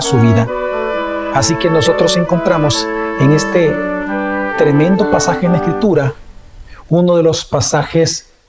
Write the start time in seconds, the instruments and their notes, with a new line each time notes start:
0.00 bassoon A#3, clarinet C#4, oboe C#5, flute F#5
0.22 flute E5
0.45 bassoon B3, clarinet F#4, oboe B4, flute D5
0.71 bassoon A3
0.91 bassoon G#3, clarinet E4
1.34 bassoon A3, oboe A4, flute C#5
1.82 bassoon G#3, clarinet F#4, flute D5
2.04 bassoon F#3
2.25 bassoon G#3, clarinet E4, oboe B4, flute E5
2.50 flute D5
2.72 bassoon A3, oboe A4, flute C#5
3.16 bassoon G3
3.62 bassoon F#3, clarinet D4, flute D5
4.06 bassoon G3, oboe G4, flute B4
4.51 bassoon C3, clarinet E4, flute A4
4.95 bassoon D3, clarinet D4, oboe F#4
5.20 clarinet C4
5.41 bassoon G2, clarinet B3, oboe D4, flute G4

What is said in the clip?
su vida. Así que nosotros encontramos en este tremendo pasaje en la Escritura uno de los pasajes